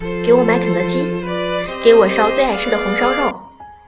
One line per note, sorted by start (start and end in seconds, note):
0.00 1.65 F3
0.00 1.67 F4
0.00 1.21 A4
0.00 1.26 C5
1.21 1.63 B4
1.21 1.66 D5
1.66 2.49 C4
1.66 2.50 G4
1.66 2.49 C5
1.66 2.49 D#5
2.49 3.31 B3
2.49 3.31 G#4
2.49 3.31 D5
2.49 3.31 F5